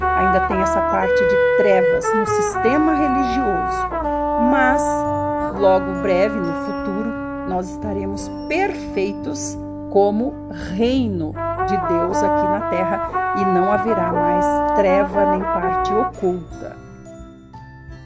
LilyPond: \new Staff \with { instrumentName = "trombone" } { \time 4/4 \tempo 4 = 119 fis'4 e'4 b'2 | a'8 gis'8 fis'2~ fis'8. e'16 | d'2. cis'4~ | cis'2. d'4~ |
d'1~ | d'2~ d'8 e'8 fis'8 e'8 | d'4 e'4 fis'4. e'8 | d'4. cis'8 d'8 e'8 fis'4 | }